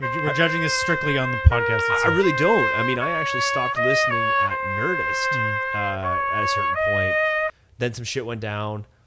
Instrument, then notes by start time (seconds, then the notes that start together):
trumpet
0.02 C5
1.50 A#4
2.22 C5
2.99 C#5
3.75 D#5
4.10 C#5
4.49 C5
6.02 C#5
6.74 D#5